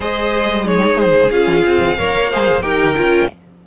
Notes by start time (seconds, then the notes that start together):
0.00 G#3 G#4 C5 D#5
0.64 D#4 G#4 C#5
0.99 C5
1.30 C#4 F4 F5
1.65 C4
1.97 A#3 A#4 C#5
2.30 G#4 C5
2.61 D#4 G4 A#4 G5
2.96 C#4 F4